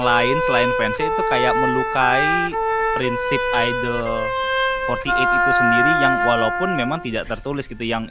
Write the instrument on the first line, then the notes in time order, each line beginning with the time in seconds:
oboe
0.00 B4
0.98 A4
1.98 G4
2.51 A4
3.02 B4
4.04 C5
5.05 F4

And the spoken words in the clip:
lain selain fansnya itu kayak melukai prinsip idol 48 itu sendiri yang walaupun memang tidak tertulis gitu yang